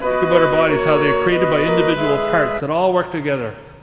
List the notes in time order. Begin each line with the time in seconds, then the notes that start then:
0.00 B3 F#4 B4 D#5
0.65 A#3 C#5
1.29 B3 B4 D#5
1.65 A#3
1.94 G#3 G#4 E5